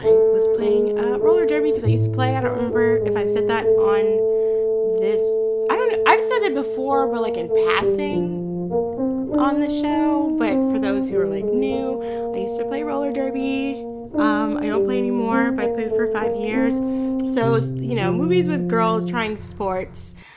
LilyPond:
\new Staff \with { instrumentName = "tuba" } { \time 4/4 \tempo 4 = 100 a4 gis4 a4 a,4 | b8 a8 gis4 a2~ | a2.~ a8 ais8~ | ais8 a8 g8 f4 ais8 c'8 d'8~ |
d'8 dis'4 c'4 g8 gis8 ais8~ | ais2.~ ais8 d'8~ | d'8 g4 c'8 ais8 a8 ais8 c'8~ | c'4 c4 f2 | }